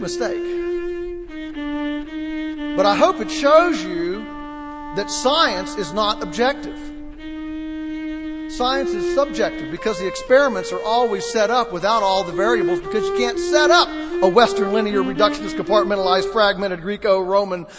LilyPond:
\new Staff \with { instrumentName = "viola" } { \time 4/4 \tempo 4 = 117 f'2~ f'8 dis'8 d'4 | dis'4 d'4 dis'2 | d'1~ | d'2 dis'2~ |
dis'4 f'4 dis'4 c''4 | ais'2. c''4 | f'4 g'4 f'4 dis'8 f'8 | g'4 c'8 d'8 dis'8 f'8 g'4 | }